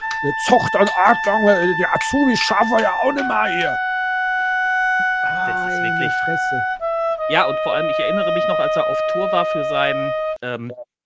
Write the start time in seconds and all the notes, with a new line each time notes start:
0.00 A5
3.17 F#5
6.79 E5
7.16 D#5